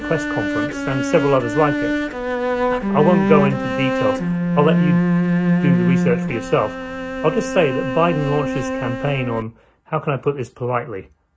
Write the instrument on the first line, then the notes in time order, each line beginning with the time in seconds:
cello
0.00 D4
0.72 C#4
1.40 D4
2.11 B3
2.81 G3
3.51 C4
4.19 F3
6.30 C4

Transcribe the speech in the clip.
press conference and several others like it. I won't go into details. I'll let you do the research for yourself. I'll just say that Biden launched his campaign on, how can I put this politely,